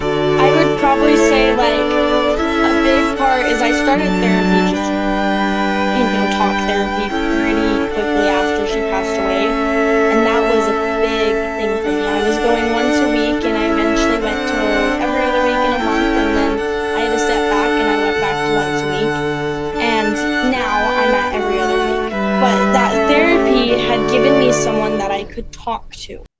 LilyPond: <<
  \new Staff \with { instrumentName = "violin" } { \time 4/4 \tempo 4 = 76 d''4 cis''4 d''4 e''4 | fis''4 a''4 g''2~ | g''2 fis''4 e''4~ | e''2. fis''4~ |
fis''4 e''4 fis''4 g''4~ | g''4 fis''2.~ | fis''4 a''8 fis''8 g''4 fis''4 | e''2 d''2 | }
  \new Staff \with { instrumentName = "violin" } { \time 4/4 a'1~ | a'2 b'2~ | b'4 a'2.~ | a'1~ |
a'2. b'4 | a'1~ | a'2 b'4 fis'4 | b'4 a'8 g'8 fis'2 | }
  \new Staff \with { instrumentName = "viola" } { \time 4/4 fis'4 e'4 d'4 e'4 | d'1~ | d'4 e'4 d'4 cis'4~ | cis'2. d'4~ |
d'4 e'4 d'2 | e'4 d'2.~ | d'1~ | d'4 cis'4 a2 | }
  \new Staff \with { instrumentName = "cello" } { \time 4/4 d4 a4 b4 cis'4 | d'4 fis4 g2~ | g4 cis'4 d'4 a4~ | a2. d'4~ |
d'4 cis'4 c'4 b4 | cis'4 d'2 d4~ | d4 d'4 b4 a4 | g4 a4 d2 | }
>>